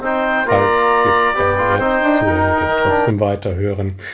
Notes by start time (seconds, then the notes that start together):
0.00 C4 D#4 C5 G5
0.44 A#3 F4 D5 A#5
1.34 B3 G4 G5
1.57 F4
1.78 C4 D#4 C5
2.01 D4
2.24 D#4 A#4
2.68 D#3
2.88 D4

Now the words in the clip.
Falls jetzt gerade Ärzte zuhören, ihr dürft trotzdem weiterhören.